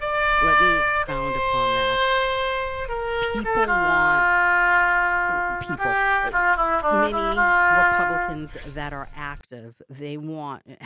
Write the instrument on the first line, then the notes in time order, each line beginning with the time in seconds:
oboe
0.00 D5
1.07 C5
2.88 A#4
3.44 A4
3.67 F4
5.78 G4
6.32 F4
6.56 E4
6.82 D4
7.12 E4
7.34 F4